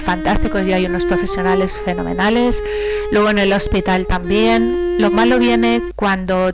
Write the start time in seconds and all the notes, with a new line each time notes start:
0.00 D#4
0.85 F4
1.26 G4
1.70 G#4
4.23 F4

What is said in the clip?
fantásticos y hay unos profesionales fenomenales. Luego en el hospital también. Lo malo viene cuando